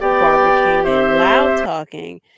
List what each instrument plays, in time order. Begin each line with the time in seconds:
0.00 bassoon B3, clarinet G4, oboe D5, flute G5
0.83 bassoon C4, oboe C5, flute E5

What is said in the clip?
barber came in loud talking